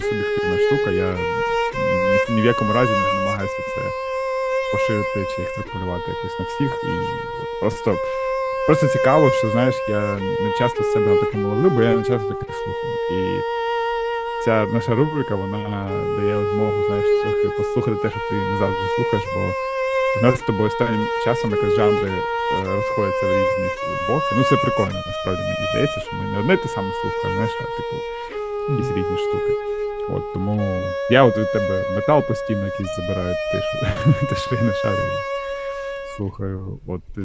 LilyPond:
\new Staff \with { instrumentName = "violin" } { \time 4/4 \tempo 4 = 53 gis'4 ais'8 c''8 cis''4 c''4~ | c''4 ais'2 c''4~ | c''4 ais'8 gis'8 g'4 ais'4~ | ais'2 gis'2 |
ais'4 c''4 ais'4 gis'8 ais'8 | c''4 cis''4 dis''4 ais'4~ | ais'4 gis'2 cis''4~ | cis''4 dis''4 cis''2 | }